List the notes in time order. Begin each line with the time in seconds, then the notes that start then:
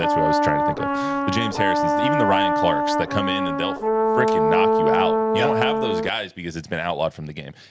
0.00 D4
0.78 C#4
1.56 D4
3.07 C#4
3.80 A3